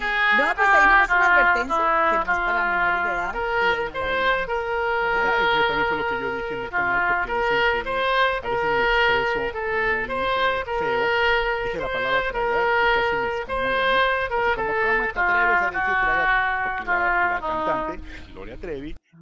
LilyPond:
\new Staff \with { instrumentName = "oboe" } { \time 4/4 \tempo 4 = 107 gis'4 g'4 f'4 e'4 | f'2 ais'4 c''4 | ais'1 | f'4 ais'4 c''4 ais'4~ |
ais'4 a'4 c''4 ais'4~ | ais'4 c''4 ais'2 | c''4. ais'8 a'4 f'4 | fis'2 f'4 dis'4 | }